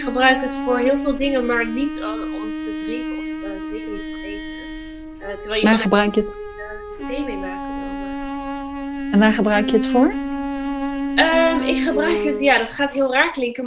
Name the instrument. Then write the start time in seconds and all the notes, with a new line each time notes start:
viola
0.00 C#4
1.22 D#4
5.21 G#4
6.99 C#4
9.52 C4
10.11 C#4
11.30 C4
11.89 G#3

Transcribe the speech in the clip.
gebruik het voor heel veel dingen, maar niet om te drinken of uh, zeker niet voor eten. Uh, terwijl je maar gebruik je het? Thee mee maken wel. Maar... En waar gebruik je het voor? Um, ik gebruik het, ja, dat gaat heel raar klinken,